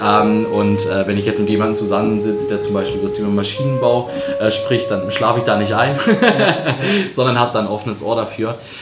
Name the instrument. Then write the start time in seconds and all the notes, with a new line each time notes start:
horn
0.00 A#4
1.05 G#4
3.53 C5
4.04 C#5